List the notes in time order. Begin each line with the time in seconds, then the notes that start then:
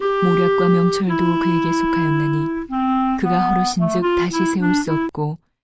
0.00 G4
1.06 E4
2.68 C4
3.20 B3
3.78 A3
4.00 F4
4.30 E4
4.57 D4
4.85 E4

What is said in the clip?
모략과 명철도 그에게 속하였나니 그가 허르신즉 다시 세울 수 없고